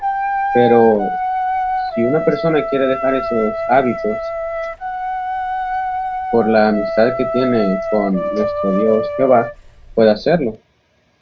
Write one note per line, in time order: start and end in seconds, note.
0.00 0.95 G5
0.96 1.90 F#5
1.90 4.76 E5
4.78 6.68 F#5
6.68 8.11 E5
8.13 9.55 D5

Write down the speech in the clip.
Pero si una persona quiere dejar esos hábitos por la amistad que tiene con nuestro Dios Jehová, puede hacerlo.